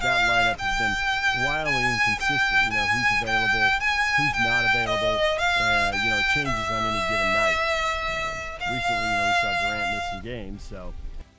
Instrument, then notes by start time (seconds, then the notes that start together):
violin
0.00 F5
0.58 G5
1.65 G#5
2.20 G5
2.70 G#5
3.26 G5
3.80 G#5
4.33 G5
4.86 D#5
5.38 F5
5.92 G5
6.44 E5
8.60 F5